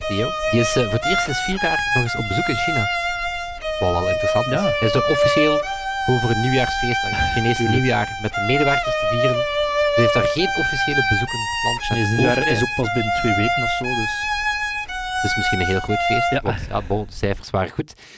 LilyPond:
\new Staff \with { instrumentName = "violin" } { \time 4/4 \tempo 4 = 117 dis''2 f''8 fis''8 gis''4 | f''2. dis''4~ | dis''4 d''2 g''4~ | g''1~ |
g''16 f''4 dis''4 d''4.~ d''16~ | d''16 g''4.~ g''16 ais''4 gis''4~ | gis''4 f''2 gis''4~ | gis''4 fis''2 f''4 | }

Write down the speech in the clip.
CEO. Die is voor het eerst sinds vier jaar nog eens op bezoek in China. Wat wel interessant is. Hij is er officieel gewoon voor een nieuwjaarsfeest, dat Chinese nieuwjaar, met de medewerkers te vieren. Dus hij heeft daar geen officiële bezoeken gepland. de nieuwjaar is ook pas binnen twee weken of zo, dus... Het is misschien een heel groot feest, Ja. want ja, bon, de cijfers waren goed.